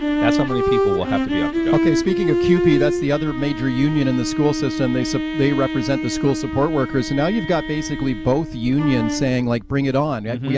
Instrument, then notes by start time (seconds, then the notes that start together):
viola
0.00 D4
0.48 G4
1.04 C4
1.28 D4
1.53 E4
2.05 F4
3.09 D#4
8.77 D4